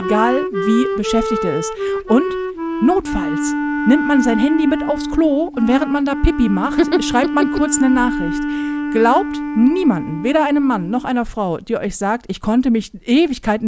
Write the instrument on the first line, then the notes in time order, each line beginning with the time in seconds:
clarinet
0.00 F#4
0.50 G4
1.01 A4
1.76 G4
2.04 F#4
2.53 E4
3.01 D4
5.52 C#4
6.05 D4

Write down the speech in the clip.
egal wie beschäftigt er ist. Und notfalls nimmt man sein Handy mit aufs Klo und während man da Pipi macht, schreibt man kurz eine Nachricht. Glaubt niemanden, weder einem Mann noch einer Frau, die euch sagt, ich konnte mich Ewigkeiten